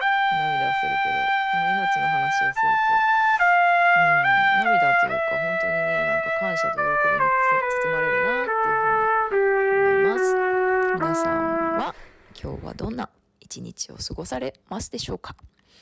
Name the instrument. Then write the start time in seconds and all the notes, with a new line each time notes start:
trumpet
0.00 G5
2.55 A5
3.39 F5
4.23 G5
4.65 F5
5.08 E5
6.76 D5
7.19 C5
7.61 B4
8.46 A4
9.31 G4
10.14 F#4
11.01 E4